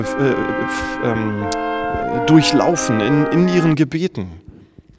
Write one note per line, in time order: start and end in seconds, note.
0.00 1.36 C4
0.00 2.07 D#4
0.00 1.36 G4
0.00 1.39 C5
1.36 2.06 A3
1.36 2.04 C5
1.36 2.74 F5
2.06 2.38 A#3
2.06 2.76 D4
2.06 2.39 A#4
2.38 2.73 B3
2.38 2.71 G#4
2.71 3.06 C4
2.71 3.09 D#4
2.71 3.39 G4
2.71 3.74 D#5
3.06 3.40 A#3
3.06 3.43 C#4
3.41 3.74 G#3
3.41 3.74 C4
3.41 3.74 G#4